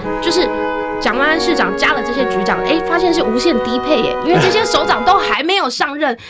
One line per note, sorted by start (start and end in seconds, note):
0.00 1.09 G#3
0.00 1.07 D#4
0.00 1.08 G#4
0.00 1.07 B4
1.07 2.16 A#3
1.07 2.15 C#4
1.07 1.62 F#4
1.07 3.21 C#5
1.62 2.16 G#4
2.15 3.22 F#3
2.15 4.28 F#4
2.15 3.21 A#4
3.21 4.29 B3
3.21 5.34 B4
3.21 4.29 D#5
4.28 4.82 A#3
4.28 5.34 G#4
4.28 5.34 F5
4.83 5.34 G#3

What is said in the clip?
就是蒋万安市长加了这些局长，哎，发现是无限低配耶，因为这些首长都还没有上任。